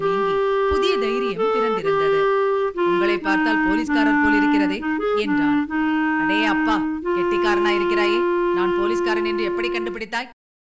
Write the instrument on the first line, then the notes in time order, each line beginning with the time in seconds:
clarinet
0.00 G4
1.36 A4
1.82 G4
2.74 F4
3.21 D#4
3.85 D4
4.78 D#4
4.99 G#4
5.23 D4
5.66 D#4
7.02 F4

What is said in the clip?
நீங்கி புதிய தைரியம் பிறந்திருந்தது. உங்களை பார்த்தால் போலீஸ்காரர் போல் இருக்கிறதே என்றான். அடே அப்பா கெட்டிக்காரனா இருக்கிறாயே நான் போலீஸ்காரன் என்று எப்படி கண்டுபிடித்தாய்?